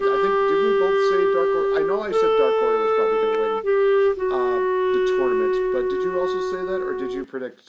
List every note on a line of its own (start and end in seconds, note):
0.00 2.04 G4
2.10 3.63 A4
3.63 4.15 G4
4.16 7.24 F#4